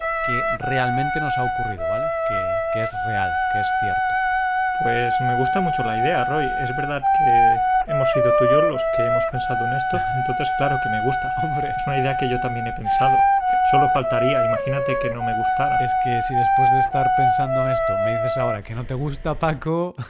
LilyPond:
\new Staff \with { instrumentName = "flute" } { \time 4/4 \tempo 4 = 103 e''4 fis''2 e''4~ | e''4 fis''2.~ | fis''1 | g''4 fis''8 e''8 d''4 e''4 |
fis''1~ | fis''2 g''4 fis''4 | e''4 cis''4 fis''2 | g''4 fis''4 e''2 | }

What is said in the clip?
que realmente nos ha ocurrido, ¿vale? Que, que es real, que es cierto. Pues me gusta mucho la idea, Roy. Es verdad que hemos sido tú y yo los que hemos pensado en esto, entonces claro que me gusta. Hombre. Es una idea que yo también he pensado. Solo faltaría, imagínate que no me gustara. Es que si después de estar pensando en esto me dices ahora que no te gusta, Paco,